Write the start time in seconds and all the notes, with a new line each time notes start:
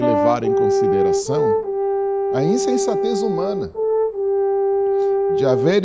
0.00 D4
0.42 G4
1.25 A4
1.63 G4
3.74 A4
4.13 G4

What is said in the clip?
levar em consideração a insensatez humana de haver